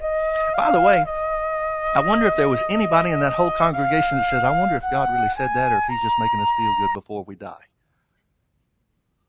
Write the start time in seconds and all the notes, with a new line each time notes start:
0.00 D#5
0.54 F5
1.05 D#5
3.72 F5
4.80 F#5
5.35 G#5
5.89 A#5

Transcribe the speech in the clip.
By the way, I wonder if there was anybody in that whole congregation that said, I wonder if God really said that or if he's just making us feel good before we die.